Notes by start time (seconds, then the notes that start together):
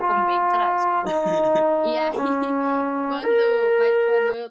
0.00 F4
1.05 D#4
2.16 C#4
3.22 A#4